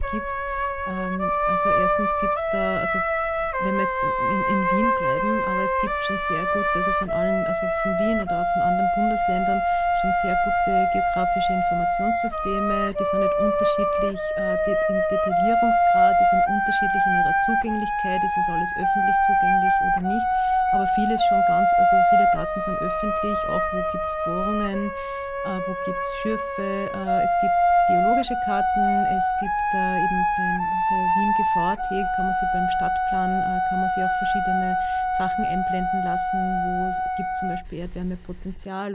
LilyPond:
\new Staff \with { instrumentName = "flute" } { \time 4/4 \tempo 4 = 51 cis''4 d''4 e''4 c''4~ | c''4 d''4 e''4 f''4~ | f''2~ f''8 dis''8 d''4 | dis''4 f''4 g''4 gis''4 |
g''4 fis''4 f''4 dis''4~ | dis''4 cis''2 f''4 | fis''4 gis''4 a''4 fis''4~ | fis''1 | }